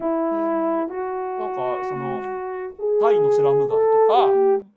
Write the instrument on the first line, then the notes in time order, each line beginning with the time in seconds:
horn
0.00 E4
0.89 F#4
2.78 G#4
3.69 A4
4.13 G4